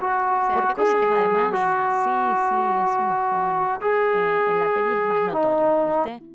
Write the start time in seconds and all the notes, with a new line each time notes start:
0.00 F#4
0.77 G#4
1.52 F#4
3.81 G#4
5.32 D#4